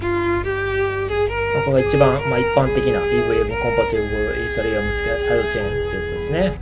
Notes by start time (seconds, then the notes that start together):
0.01 F4
0.44 G4
1.08 G#4
1.28 A#4
1.77 G#4
2.18 A#4
2.64 G#4
3.49 A#4
3.93 G#4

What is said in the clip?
まあ、これが一番、まあ、一般的な EVM コンパティブルイーサリアムサイドチェーンっていうことですね。